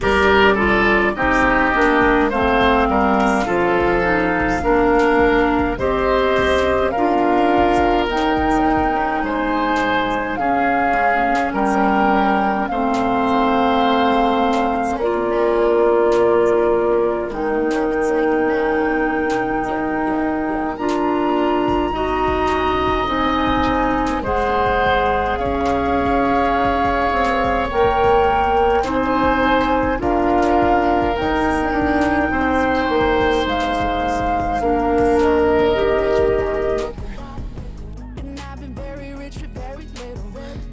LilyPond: <<
  \new Staff \with { instrumentName = "flute" } { \time 4/4 \tempo 4 = 52 d''4 dis''4 f''2~ | f''4 dis''4 f''4 g''4 | gis''4 f''4 g''4 f''4~ | f''4 d''2 g''4~ |
g''2 ais''2 | gis''4 fis''4 f''2 | g''4 gis''4 f''4 g''4~ | g''4 f''4. dis''4. | }
  \new Staff \with { instrumentName = "oboe" } { \time 4/4 ais'8 a'8 g'4 c''8 ais'8 a'4 | ais'4 c''4 ais'2 | c''4 gis'4 ais'4 c''4~ | c''4 ais'2.~ |
ais'2. dis''4~ | dis''4 c''4 cis''2~ | cis''4 c''4 ais'2 | c''2 ais'2 | }
  \new Staff \with { instrumentName = "clarinet" } { \time 4/4 g'8 f'8 dis'8 d'8 c'4 f'8 dis'8 | d'4 g'4 f'4 dis'4~ | dis'4 cis'2 c'4~ | c'4 f'2 dis'4~ |
dis'2 f'4 fis'4 | dis'4 gis'2. | ais'4 dis'4 f'4 dis'4~ | dis'2 d'4 g'4 | }
  \new Staff \with { instrumentName = "bassoon" } { \time 4/4 g4 c'8 ais8 a8 g8 f4 | ais4 c'4 d'4 dis'4 | gis4 cis'4 g4 a4~ | a4 ais2 dis4~ |
dis4 dis'4 d'4 dis'4 | c'4 gis4 cis'4. c'8 | ais4 c'4 d'4 dis'8 d'8 | c'8 ais8 gis4 ais4 dis4 | }
>>